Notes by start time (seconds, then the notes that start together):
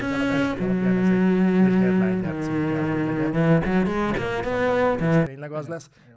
0.00 C#4
0.59 F#3
2.23 D#3
3.33 E3
3.65 F#3
3.86 G#3
4.17 A#3
4.43 B3
4.99 E3